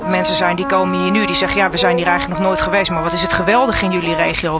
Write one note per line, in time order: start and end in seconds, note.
0.00 0.57 D#4
0.57 1.73 C#4
1.76 2.01 B3
2.01 2.30 C#4
2.32 2.87 D#4
2.87 4.02 E4
4.05 4.33 D#4